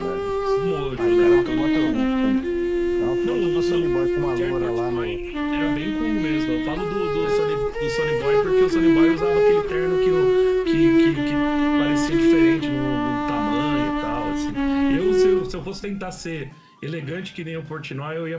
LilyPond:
\new Staff \with { instrumentName = "viola" } { \time 4/4 \tempo 4 = 124 g'2 f'4 dis'4 | c'4 f'2.~ | f'2. d'4 | dis'2 gis'2 |
ais'4 gis'8 fis'8 e'4 gis'4 | fis'2 e'4 d'4~ | d'4 e'4 d'2~ | d'2 cis'4 fis'4 | }